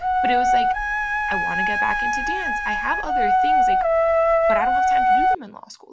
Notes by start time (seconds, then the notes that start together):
0.00 F#5
0.73 G#5
3.05 F#5
3.82 E5
4.58 F#5